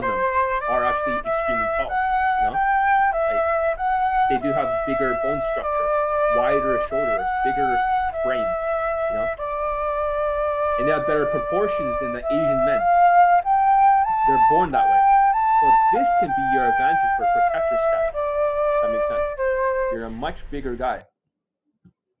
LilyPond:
\new Staff \with { instrumentName = "flute" } { \time 4/4 \tempo 4 = 96 c''4 d''4 e''4 fis''4 | g''4 e''4 fis''4 e''4~ | e''4 d''2 e''8 fis''8~ | fis''4 e''2 d''4~ |
d''2.~ d''8 e''8~ | e''8 f''4 g''4 a''4 g''8~ | g''8 a''4 f''8 g''4. f''8 | e''4 d''2 c''4 | }